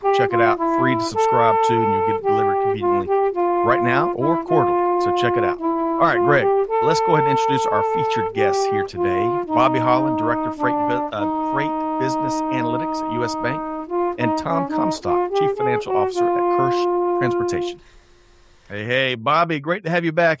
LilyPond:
\new Staff \with { instrumentName = "saxophone" } { \time 4/4 \tempo 4 = 108 g'8 f'8 e'4 a'2 | g'4 f'8 g'8 f'4. e'8 | f'2 e'4 f'8 g'8 | a'2. g'4 |
f'4 dis'2 d'4 | dis'1~ | dis'4 f'8 dis'8 cis'8 dis'8 f'8 g'8 | gis'8 fis'8 f'2. | }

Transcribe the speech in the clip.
Check it out. Free to subscribe to, and you'll get it delivered conveniently right now or quarterly. So check it out. All right, Greg, let's go ahead and introduce our featured guests here today. Bobby Holland, Director of Freight, uh, Freight Business Analytics at U.S. Bank, and Tom Comstock, Chief Financial Officer at Kirsch Transportation. Hey, hey, Bobby, great to have you back.